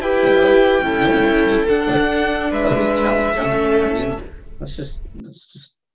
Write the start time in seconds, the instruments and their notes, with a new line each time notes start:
0.00 cello E4, viola G4, violin B4 G5
0.81 cello C#4, viola E4, violin A4
1.68 viola D4, cello D4, violin F#5
2.50 cello G#3, violin B4 E5
3.34 cello A3, viola C#4, violin A4